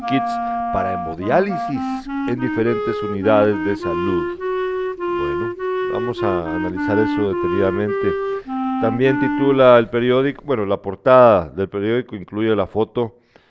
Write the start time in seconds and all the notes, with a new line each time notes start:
0.00 A#3
1.18 G#3
1.47 A#3
1.72 C4
2.05 C#4
2.35 D#4
2.63 G#4
3.18 C#4
3.48 D#4
3.79 F4
4.37 F#4
4.97 F4
5.55 F#4
6.14 F4
6.41 D#4
6.72 D4
7.28 F4
7.83 G4
8.45 C4
9.01 D4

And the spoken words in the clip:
kits para hemodiálisis en diferentes unidades de salud. Bueno, vamos a analizar eso detenidamente. También titula el periódico, bueno, la portada del periódico incluye la foto.